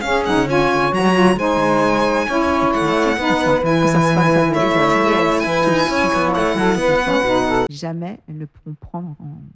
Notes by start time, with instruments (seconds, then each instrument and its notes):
0.00 saxophone C#4 G#4, cello C#4, violin F5
0.25 saxophone D#4, violin F#5
0.46 saxophone F4 C#5, violin G#5
0.92 cello F#3, saxophone F#4, violin A#5
1.13 saxophone F4
1.36 cello G#3, saxophone D#4 C5, violin G#5
2.27 cello C#4, saxophone E4 C#5
2.73 cello A3, violin F#5
3.17 cello B3, saxophone D#4 B4
3.61 cello E3, saxophone E4, violin G#5
4.52 cello A3, saxophone C#5, violin E5
5.39 cello E4, saxophone B4, violin G#5
5.63 cello D#4
5.88 cello C#4, saxophone C#5
6.13 cello B3
6.34 cello A3, violin F#5
6.56 cello F#3, saxophone A4
6.75 cello B3, saxophone B4
7.02 saxophone C#4
7.22 cello B2, saxophone D#4
7.47 saxophone A4